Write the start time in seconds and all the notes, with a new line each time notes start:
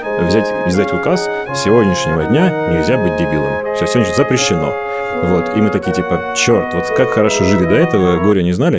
0.00 G#3 D#4 C5 G#5
0.73 C#4 G#4 F5
1.10 D#4 F#5
1.45 C#3 F4 C#5 G#5
1.84 C5
2.17 D#3 D#4 A#4 F#5
2.91 G#3 C5 G#5
3.63 G#4 D#5
4.34 C#4 C#5 F5
5.12 B3
5.81 A#3 F#4 F#5
6.51 B3 B4 D#5
6.88 A3
7.26 G#3 D#4 E5
7.61 E3 E4 D#5
7.79 F#4
7.96 F#3 A#4 C#5
8.16 E4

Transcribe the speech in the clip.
взять, издать указ с сегодняшнего дня нельзя быть дебилом. Все, сегодня запрещено. Вот, и мы такие, типа, черт, вот как хорошо жили до этого, горе не знали,